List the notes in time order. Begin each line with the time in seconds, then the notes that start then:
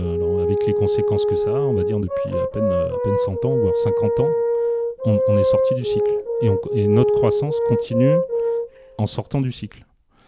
0.00 G#4
2.07 C#5
2.30 C5
2.52 C#5
2.90 B4
3.32 A#4
4.98 C5
5.80 G#4
6.25 A#4
6.64 G#4
7.46 A#4
7.90 C5
8.29 A#4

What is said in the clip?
avec les conséquences que ça a, on va dire depuis à peine, à peine 100 ans, voire 50 ans, on, est sorti du cycle. Et, notre croissance continue en sortant du cycle.